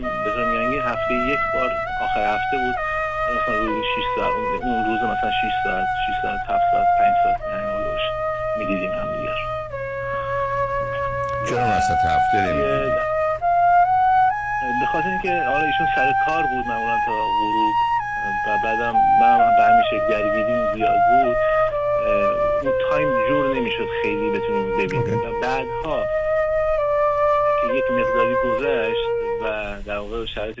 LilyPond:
\new Staff \with { instrumentName = "flute" } { \time 4/4 \tempo 4 = 65 dis''4 e''4 fis''4 dis''4 | b'4 fis''2 f''4 | dis''2~ dis''8 cis''4.~ | cis''8 fis''4 dis''4 f''8 fis''8 gis''8~ |
gis''8 g''4. gis''8 ais''4 gis''8~ | gis''8 g''8 f''8 dis''4 f''8 dis''8 d''8~ | d''8 c''4 ais'2~ ais'8 | dis''4 d''4 c''4 ais'4 | }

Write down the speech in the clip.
به طور میانگین هفته یک بار آخر هفته بود. حالا مثلا روزی 6 ساعت اون روز مثلا 6 ساعت 6 ساعت 7 ساعت 5 ساعت به همین هلوش می‌دیدیم هم دیگر. چرا وسط هفته نمی‌دیدید به خاطر اینکه حالا ایشون سر کار بود معمولا تا غروب و بعدم منم به همین شکل درگیریم زیاد بود. اون تایم جور نمی‌شد خیلی بتونیم ببینیم. و بعدها که یک مقداری گذشت و در واقع شرایط